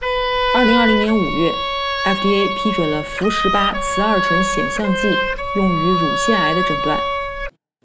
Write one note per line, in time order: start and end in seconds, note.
0.01 1.07 B4
1.07 3.21 C#5
3.23 3.73 D#5
3.73 4.80 C#5
4.83 5.36 C5
5.37 7.50 C#5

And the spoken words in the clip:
二零二零年五月，FDA 批准了氟十八雌二醇显像剂用于乳腺癌的诊断。